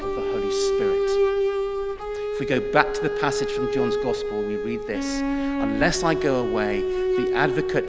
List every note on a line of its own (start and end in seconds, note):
0.00 1.97 G4
1.98 4.92 G#4
4.92 5.90 C#4
5.92 7.88 F#4